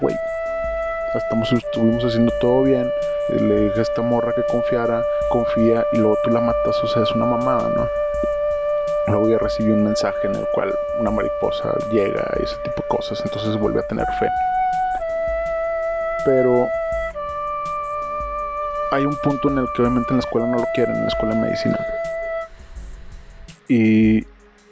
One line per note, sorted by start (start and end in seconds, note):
0.00 1.61 E5
1.62 13.94 D5
13.95 14.99 F#5
14.99 17.13 E5
17.13 20.34 D5
20.35 22.50 E5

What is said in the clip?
güey, estamos, estuvimos haciendo todo bien, le dije a esta morra que confiara, confía y luego tú la matas, o sea, es una mamada, ¿no? Luego ya recibí un mensaje en el cual una mariposa llega y ese tipo de cosas, entonces vuelve a tener fe. Pero hay un punto en el que obviamente en la escuela no lo quieren, en la escuela de medicina. Y,